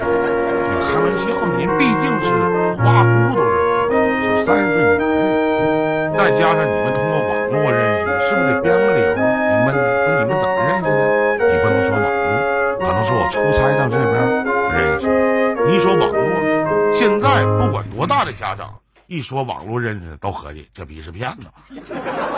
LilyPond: <<
  \new Staff \with { instrumentName = "trumpet" } { \time 4/4 \tempo 4 = 108 ais'2. c''4~ | c''4 ais'4 cis''4 dis''4 | f''4 g''2 gis''4~ | gis''4. dis''4 f''4 fis''8~ |
fis''8 gis''4 f''4 ais''4 gis''8~ | gis''8 fis''4 f''4. ais''4 | gis''4 fis''4 f''4 dis''4 | cis''4 dis''4 c''4 gis'4 | }
  \new Staff \with { instrumentName = "horn" } { \time 4/4 f'2 ais'2 | a'4 f'4 ais'4. gis'8 | ais'2. c''4~ | c''2~ c''8 cis''4.~ |
cis''8 dis''4 cis''2 c''8~ | c''8 cis''2.~ cis''8 | c''4 ais'4 gis'8 ais'8 c''4 | f'4 ais'4 gis'4 dis'4 | }
  \new Staff \with { instrumentName = "trombone" } { \time 4/4 cis'2. fis'4 | f'8 dis'8 cis'4 f'4 dis'4 | ais4 dis'2.~ | dis'4. gis'2 ais'8~ |
ais'8 dis'4 gis'4 fis'8 f'8 dis'8~ | dis'8 ais'4 gis'4. fis'8 f'8 | dis'4 cis'8 dis'8 f'8 g'8 gis'4 | ais'4 dis'2 c'4 | }
  \new Staff \with { instrumentName = "tuba" } { \time 4/4 ais4. gis8 fis8 f8 dis4 | f4 ais,4 ais4 c'4 | d'4 dis'4 dis4 gis4~ | gis2~ gis8 cis'8 c'8 ais8~ |
ais8 c'4 cis'4 fis4 gis8~ | gis8 ais8 c'8 cis'4. fis4 | gis4 ais8 c'8 cis'4 c'4 | ais8 gis8 g8 dis8 gis4 gis,4 | }
>>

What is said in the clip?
你开玩笑呢？人毕竟是花骨朵的姑娘，你是三十岁的男人，再加上你们通过网络认识的，是不是得编个理由啊？你问呢，说你们怎么认识的？你不能说网络，可能说我出差到这边认识的。你一说网络，现在不管多大的家长，一说网络认识的都合计这逼是骗子，